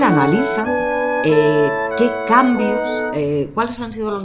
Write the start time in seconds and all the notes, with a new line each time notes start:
0.00 D4 F#4 A4 F#5
0.32 C#4 E4
0.64 B3 D4 B4 G#5
1.27 A3 E4 C#5 A5
1.90 F#5
2.53 B3 D#4 B4
2.85 A4